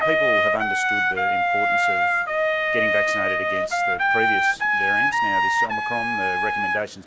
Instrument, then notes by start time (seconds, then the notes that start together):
trumpet
0.00 D#5
0.59 F#5
1.16 F5
2.26 D#5
3.70 F5
3.99 G5
4.59 G#5
5.11 A#5
5.69 G#5